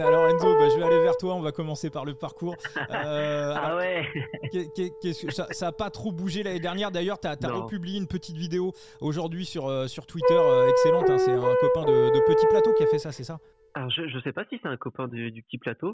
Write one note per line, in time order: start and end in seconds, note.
0.02 0.42 B4
0.42 0.82 A4
0.82 1.23 B4
1.23 10.20 A4
10.20 11.01 B4
11.01 11.42 F#4
11.42 11.82 B4
11.84 13.06 A4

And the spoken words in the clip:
Alors Enzo, bah, je vais aller vers toi. On va commencer par le parcours. Euh, ah ouais. ça, ça a pas trop bougé l'année dernière. D'ailleurs, tu as, republié une petite vidéo aujourd'hui sur euh, sur Twitter, euh, excellente. Hein. C'est un copain de, de Petit Plateau qui a fait ça, c'est ça? Alors je je sais pas si c'est un copain du, Petit Plateau.